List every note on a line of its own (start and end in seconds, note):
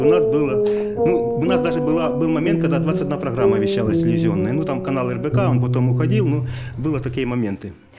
0.00 0.47 A3
0.47 0.95 G#3
0.96 1.45 A#3
1.45 2.42 B3
2.42 2.88 E3
2.88 3.37 F#3
3.37 3.85 G3
3.86 4.33 E3
4.33 5.30 F#3
5.31 6.28 B2